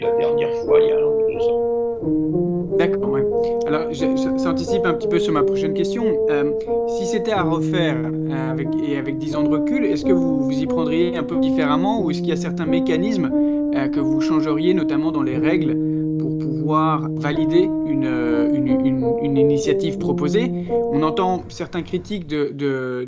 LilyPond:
\new Staff \with { instrumentName = "tuba" } { \time 4/4 \tempo 4 = 90 ais4 a4 ais4 dis8 f8 | g8 gis8 ais4 c'4 ais8 gis8 | g4 a4 ais4 dis4~ | dis4 dis'4 d'4 c'4 |
b4 c'4 f4 c'4 | d'4 dis'2 dis4~ | dis2 dis'4. d'8 | c'8 ais8 a8 g8 f4 ais4 | }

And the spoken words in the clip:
la dernière fois il y a un ou deux ans. D'accord, ouais. Alors, ça anticipe un petit peu sur ma prochaine question. Euh, si c'était à refaire euh, avec, et avec 10 ans de recul, est-ce que vous vous y prendriez un peu différemment ou est-ce qu'il y a certains mécanismes que vous changeriez, notamment dans les règles, pour pouvoir valider une, une, une, une initiative proposée on entend certains critiques de,